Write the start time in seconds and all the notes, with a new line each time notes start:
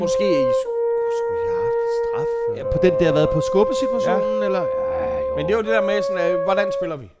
0.00 C5
0.65 A#4
2.61 C5
5.64 C#5